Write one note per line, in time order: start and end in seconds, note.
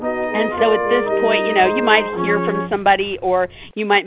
0.00 0.55 B3
0.00 0.50 D#4
0.00 0.27 F#4
0.00 0.57 D#5
0.27 0.54 G#4
0.50 0.82 A#3
0.50 1.04 F4
0.50 1.61 A#4
0.57 1.08 D5
0.82 1.08 G#3
1.04 1.62 G3
1.04 2.12 D#4
1.04 1.62 D#5
1.61 2.14 G#3
1.61 2.69 G#4
1.61 2.17 C5
2.14 2.68 F3
2.14 2.70 C#4
2.14 2.71 C#5